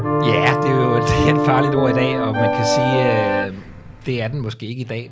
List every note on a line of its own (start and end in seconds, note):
0.00 1.14 D3
0.00 1.74 F4
0.00 2.31 A4
0.00 2.32 D5
1.14 1.72 D4
1.74 2.32 C4
1.74 2.31 E4
2.32 3.48 B3
2.32 3.49 D4
2.32 2.90 D5
2.32 3.48 G5
2.90 3.48 C5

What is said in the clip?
Ja, det er jo det er et farligt ord i dag, og man kan sige, øh, det er den måske ikke i dag.